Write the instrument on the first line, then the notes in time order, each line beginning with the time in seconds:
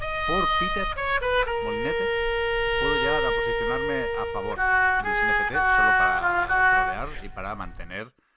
oboe
0.00 D#5
0.96 C#5
1.21 B4
1.46 A#4
4.56 F#4
5.03 G#4
5.53 F#4
6.21 F4
6.48 F#4